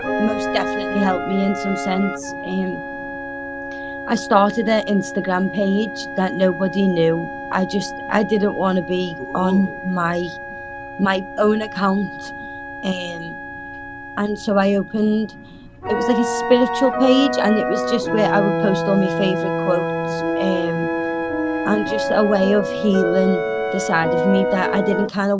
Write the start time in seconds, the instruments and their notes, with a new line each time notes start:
0.00 tuba C4, trombone G#4, horn D#5, trumpet G#5
1.10 tuba C#4, horn C#5, trumpet F5
2.20 trombone F4, trumpet G#5
15.82 tuba A#3, trombone F#4, trumpet A#5
16.92 tuba B3, horn B4, trumpet D#5
18.04 tuba E3, trombone E4, trumpet G#5
20.19 tuba E4
21.29 tuba D#4
21.85 tuba C#4, horn C#5
22.40 tuba B3
22.91 tuba A3, trumpet F#5
24.00 tuba B3, trombone D#4, horn B4
24.60 horn A4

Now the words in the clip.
most definitely helped me in some sense. Um, I started an Instagram page that nobody knew. I just I didn't want to be on my my own account, um, and so I opened. It was like a spiritual page, and it was just where I would post all my favorite quotes, um, and just a way of healing the side of me that I didn't kind of